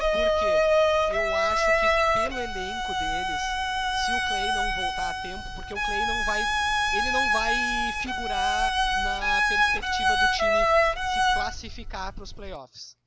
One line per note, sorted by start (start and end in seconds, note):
0.00 1.13 D#5
1.13 2.28 E5
2.30 5.74 F#5
5.74 8.05 G#5
8.07 9.20 F#5
9.20 9.78 G#5
9.82 10.38 F#5
10.38 10.96 E5
10.96 11.53 F#5